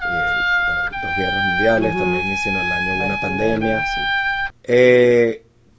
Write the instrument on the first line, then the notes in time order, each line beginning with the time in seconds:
oboe
0.00 F5
0.92 G5
1.81 G#5
3.60 G5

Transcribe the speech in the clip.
eh, bueno, dos guerras mundiales, también hicieron el año hubo una pandemia. sí. Eh,